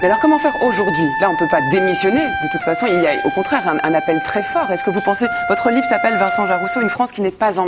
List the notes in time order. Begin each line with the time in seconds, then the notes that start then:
0.00 A5
1.74 G5
2.61 F5
3.05 G5
5.23 F5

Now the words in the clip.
Mais alors comment faire aujourd'hui? Là, on ne peut pas démissionner. De toute façon, il y a au contraire un, un appel très fort. Est-ce que vous pensez votre livre s'appelle Vincent Jarousseau, une France qui n'est pas en